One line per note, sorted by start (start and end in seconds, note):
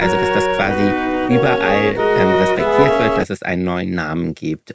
0.00 0.63 F#3
0.00 0.63 F#4
0.00 0.63 A#4
0.00 0.66 C#5
0.63 1.30 B3
0.63 1.31 D#4
0.63 1.60 F#4
0.63 1.29 B4
1.29 1.94 A#3
1.29 1.96 C#4
1.29 1.94 C#5
1.61 1.94 G#4
1.94 2.26 G#3
1.94 2.57 F#4
1.94 2.59 A#4
1.94 2.58 D#5
2.26 2.58 F#3
2.57 2.88 G#3
2.57 2.88 B3
2.57 3.24 G#4
2.57 3.22 E5
2.88 3.20 A#3
2.88 3.20 C#4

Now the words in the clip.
Also dass das quasi überall ähm, respektiert wird, dass es einen neuen Namen gibt.